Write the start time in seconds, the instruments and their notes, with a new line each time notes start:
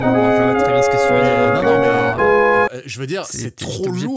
0.00 tuba C4, trombone D#4, horn D#5, trumpet F#5
0.13 trombone G#4
0.54 tuba C#4, horn C#5, trumpet F5
1.08 tuba B3
1.60 tuba A#3, trombone C#4, trumpet F#5
2.16 tuba G#3, trombone F4, horn B4, trumpet G#5